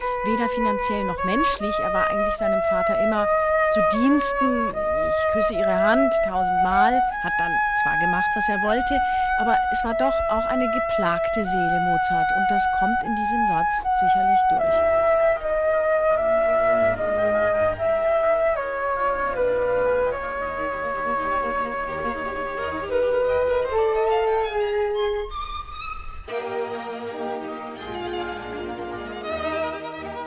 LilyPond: \new Staff \with { instrumentName = "flute" } { \time 4/4 \tempo 4 = 76 b'4. cis''8 dis''4 e''4 | dis''4 cis''4 dis''4 e''4 | fis''4 gis''2 fis''4~ | fis''8 e''2 fis''4.~ |
fis''8 gis''4 fis''4 e''4 dis''8~ | dis''8 e''4 dis''4 e''4 cis''8~ | cis''8 b'4 cis''2~ cis''8~ | cis''4 b'4 a'4 gis'4 | }